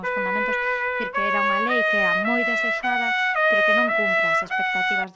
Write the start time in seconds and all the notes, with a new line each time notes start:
0.02 B4
1.13 C#5
1.68 D#5
2.24 E5
2.83 F#5
3.35 D#5
3.88 E5
4.50 F#5